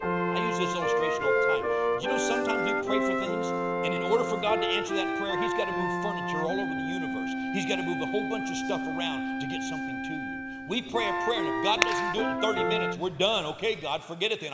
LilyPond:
<<
  \new Staff \with { instrumentName = "trumpet" } { \time 4/4 \tempo 4 = 148 c''2 d''8 dis''8 f''4 | d''4 g''4 f''4 e''4 | f''1 | g''4 a''2. |
g''1~ | g''1~ | g''2. a''4 | ais''4 a''4 g''8 f''4. | }
  \new Staff \with { instrumentName = "horn" } { \time 4/4 a'2 ais'4 c''4 | ais'4 g'2. | a'2. c''4~ | c''1~ |
c''1~ | c''1~ | c''1~ | c''1 | }
  \new Staff \with { instrumentName = "trombone" } { \time 4/4 f'1~ | f'4 d'2 c'4~ | c'2. a'4 | g'4 f'2. |
e'1~ | e'1~ | e'2. f'4 | g'4 f'4 e'4 a'4 | }
  \new Staff \with { instrumentName = "tuba" } { \time 4/4 f2 ais4 a4 | ais4 b2 c'4 | f2. f'4 | e'4 f'4 f2 |
c'1~ | c'1~ | c'2. f'4 | e'4 f'4 c'4 f4 | }
>>